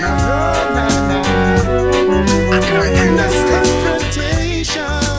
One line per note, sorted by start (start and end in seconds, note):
0.00 0.82 C#4
0.00 1.63 C#4
0.00 1.22 G#4
0.00 1.22 F5
0.82 1.23 C#3
1.24 1.65 F#3
1.24 1.66 A#4
1.24 1.63 F#5
1.63 1.83 B3
1.63 2.06 B3
1.63 2.23 F#4
1.63 1.83 E5
1.85 2.04 C#4
1.85 2.05 D5
2.04 2.44 G3
2.04 2.24 D4
2.04 2.26 C#5
2.23 2.44 E4
2.23 2.64 B4
2.23 2.46 B4
2.44 2.64 F#3
2.44 2.64 F#4
2.44 2.82 D5
2.66 2.84 E3
2.66 2.86 G4
2.66 2.84 C#5
2.82 3.25 F#3
2.82 3.04 C#4
2.82 3.23 A#4
2.82 3.03 C#5
3.04 3.24 E4
3.04 4.09 B4
3.23 4.10 D4
3.23 4.04 F#4
3.30 4.11 B2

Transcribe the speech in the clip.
No, no, no, no. I can't end no confrontation.